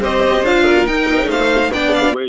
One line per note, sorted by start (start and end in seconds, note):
0.00 0.42 C4
0.00 0.45 G4
0.00 0.63 C5
0.00 0.45 D#5
0.42 0.85 D4
0.42 0.87 F4
0.42 0.86 F5
0.63 1.27 A#4
0.86 1.26 D#4
0.86 1.72 D#4
0.86 1.29 G5
1.26 1.68 A3
1.26 1.71 C5
1.26 1.72 F5
1.72 2.14 B3
1.72 2.14 D4
1.72 2.14 D5
1.72 1.93 G5
1.93 2.14 F5